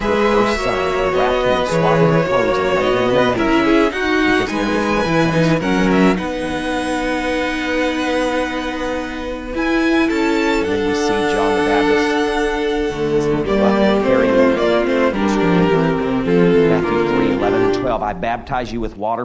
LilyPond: <<
  \new Staff \with { instrumentName = "violin" } { \time 4/4 \tempo 4 = 107 e''2 dis''4 cis''4~ | cis''4 dis''4 e''4 fis''4 | gis''2 fis''8 e''8 fis''4~ | fis''1~ |
fis''4 gis''4 a''4 fis''4~ | fis''1 | d''4 c''4 d''8 c''8 ais'4~ | ais'4 a'4 ais'4 g'4 | }
  \new Staff \with { instrumentName = "violin" } { \time 4/4 b'4 cis''4. b'4. | cis''4. b'8 ais'8 gis'8 fis'4 | b'2 ais'4 b'4~ | b'1~ |
b'2 a'2~ | a'1 | g'4. f'4. g'4~ | g'4 f'2. | }
  \new Staff \with { instrumentName = "viola" } { \time 4/4 gis'4 fis'2 gis'4 | fis'2 e'4 dis'4~ | dis'4 e'8 dis'8 cis'4 dis'4~ | dis'1~ |
dis'4 e'2 d'4~ | d'2. a4 | ais4 c'4 ais8 c'8 d'4 | c'2 ais8 c'8 d'4 | }
  \new Staff \with { instrumentName = "cello" } { \time 4/4 gis4 ais4 b4 e4 | ais4 b4 cis'4 dis'4 | gis4 e4 fis4 b4~ | b1~ |
b4 e'4 cis'4 d'4~ | d'2. d4 | g4 a4 ais8 a8 g8 f8 | e8 c8 f8 e8 d4 ais,4 | }
>>